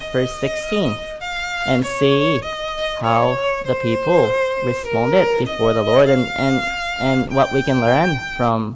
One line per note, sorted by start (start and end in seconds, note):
0.00 1.20 D#5
1.20 1.81 F5
1.82 2.42 C#5
2.42 3.02 D#5
3.03 3.64 C#5
3.64 4.83 C5
4.83 5.44 A#4
5.46 6.06 D#5
6.06 7.27 F5
7.30 8.50 G5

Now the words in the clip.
verse 16, and see how the people responded before the Lord and, and and what we can learn from,